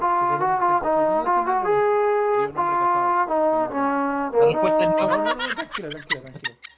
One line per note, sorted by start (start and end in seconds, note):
0.00 0.40 F4
0.40 0.60 F#4
0.60 0.82 F4
0.83 1.25 D#4
1.25 1.46 F4
1.46 1.64 F#4
1.64 2.49 G#4
2.56 3.27 F4
3.27 3.70 D#4
3.70 4.31 C#4
4.31 4.52 A#3
4.52 5.37 D#4